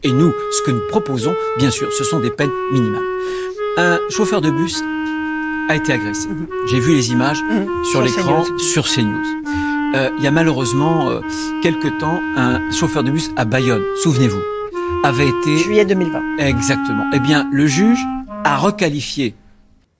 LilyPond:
\new Staff \with { instrumentName = "clarinet" } { \time 4/4 \tempo 4 = 102 gis'2 a'4 gis'4 | fis'2 gis'4 fis'8 e'8 | dis'2. fis'4 | dis'4 f'2 dis'4 |
d'4 dis'4 f'4 dis'4~ | dis'2. g'4 | gis'4 f'2 dis'4 | cis'2 c'4 gis4 | }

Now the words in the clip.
Et nous, ce que nous proposons, bien sûr, ce sont des peines minimales. Un chauffeur de bus a été agressé. Mhm. J'ai vu les images mhm. sur, l'écran sur CNews. Euh, il y a malheureusement euh, quelque temps un chauffeur de bus à Bayonne, souvenez-vous, avait été... Juillet 2020. Exactement. Eh bien, le juge a requalifié